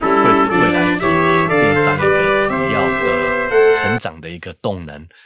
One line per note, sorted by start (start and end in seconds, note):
0.01 0.50 G3
0.01 0.51 C#4
0.01 0.48 E4
0.01 0.50 A4
0.48 1.00 F3
0.48 1.00 D4
0.48 0.73 A4
0.48 0.99 D5
0.73 0.98 B4
0.99 1.50 E3
0.99 1.47 G4
0.99 1.48 C#5
0.99 1.49 E5
1.47 2.00 D3
1.47 1.97 A4
1.47 1.73 D5
1.47 1.99 F5
1.75 1.97 C5
1.97 2.48 G3
1.97 3.47 G4
1.97 2.47 B4
1.97 2.49 D5
2.48 2.98 C4
2.48 3.98 C5
2.48 3.49 E5
3.01 3.50 B3
3.50 3.98 A3
3.50 3.98 A4
3.50 3.98 F#5